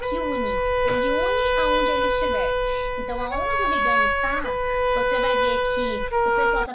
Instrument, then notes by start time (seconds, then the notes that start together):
oboe
0.00 B4
3.30 C#5
4.44 B4
6.11 A#4